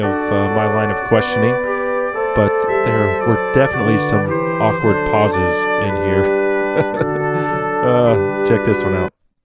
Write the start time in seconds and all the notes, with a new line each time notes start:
0.01 D4 F#4 A4 D5
0.52 C#4
1.10 B3 B4
1.63 G4
2.13 A3 A4 C5
2.67 G3 E5
3.20 F#3 D5
3.71 F#4 B4
3.78 D3
4.26 E3 G4 C5
4.82 F#3 D4 A4
5.32 D5
5.87 G3 G4 B4
6.95 D3 F#4 A4
7.47 F#3 A4
8.02 G3 G4 B4
8.57 F#4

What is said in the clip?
of uh, my line of questioning, but there were definitely some awkward pauses in here. uh, check this one out.